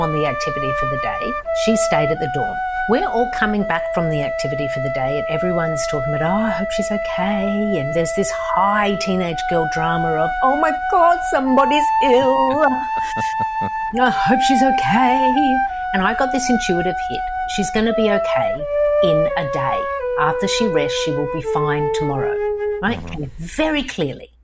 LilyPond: \new Staff \with { instrumentName = "flute" } { \time 4/4 \tempo 4 = 84 d''2 e''4 fis''4~ | fis''4 e''2.~ | e''1~ | e''4 fis''2. |
a''4 ais''8 a''2 g''8~ | g''4 a''8 g''8 fis''2~ | fis''4 e''4 d''4 cis''4 | b'2 a'4 gis'4 | }